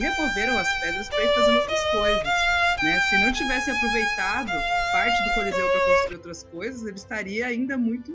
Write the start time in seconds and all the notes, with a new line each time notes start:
0.00 G5
1.11 D5
1.68 D#5
2.24 F5
2.77 G5
3.34 G#5
4.47 F5
5.51 C#5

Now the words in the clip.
removeram as pedras para ir fazendo outras coisas. Né? Se não tivessem aproveitado parte do Coliseu para construir outras coisas, ele estaria ainda muito